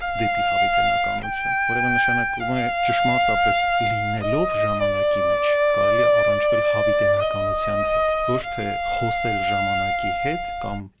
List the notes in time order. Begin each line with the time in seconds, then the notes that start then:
0.00 F5
1.22 G5
2.40 F5
4.21 D#5
4.79 D5
7.19 D#5
8.42 F5